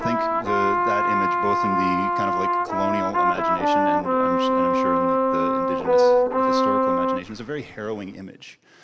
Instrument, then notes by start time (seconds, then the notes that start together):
trombone
0.00 E4
0.45 F4
2.68 E4
3.13 F4
3.36 E4
3.59 D4
4.03 C4
5.85 B3
6.32 C4